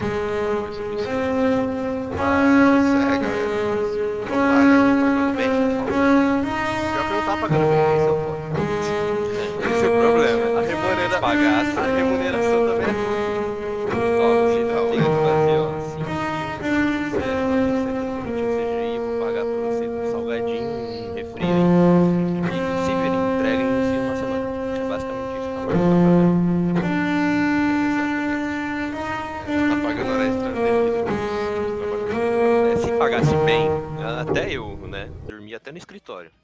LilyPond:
\new Staff \with { instrumentName = "double bass" } { \time 4/4 \tempo 4 = 56 gis4 c'4 cis'4 gis4 | cis'4 c'8 cis'8 dis'4 dis4 | gis4 ais4 dis'8 d'8 c'8 ais8 | gis4 ais4 dis4 dis'8 d'8 |
c'4 ais2. | f4 c'2. | f4 d'2 dis'8 d'8 | c'8 ais8 gis4 ais4 dis4 | }